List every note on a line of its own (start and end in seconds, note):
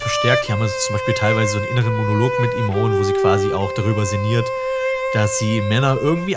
0.00 0.43 D5
0.46 1.80 C5
1.81 2.70 B4
2.72 3.61 G4
3.61 6.29 C5